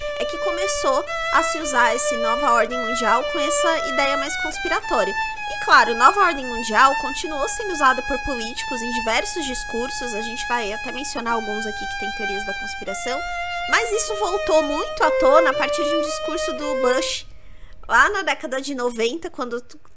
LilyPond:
\new Staff \with { instrumentName = "violin" } { \time 4/4 \tempo 4 = 112 d''2 e''4 d''4~ | d''4 e''4 d''4 e''4 | fis''8 g''8 a''4 gis''2 | a''4. gis''2~ gis''8 |
a''4 gis''2.~ | gis''4 g''2. | f''2 dis''2 | c''4 d''4 dis''4 c''4 | }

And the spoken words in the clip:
é que começou a se usar essa nova ordem mundial com essa ideia mais conspiratória. E claro, nova ordem mundial continuou sendo usada por políticos em diversos discursos, a gente vai até mencionar alguns aqui que têm teorias da conspiração, mas isso voltou muito à tona a partir de um discurso do Bush lá na década de 90, quando